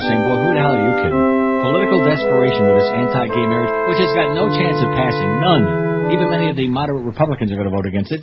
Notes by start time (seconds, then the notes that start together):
0.00 B3 D4 G4 G5
0.58 F5
1.09 C4 E5
1.65 A4
2.16 G#3 B3 B4
3.27 A3 E4 A4 C5
4.35 D3 F4 B4
5.45 E3 E4 G#4
6.01 D4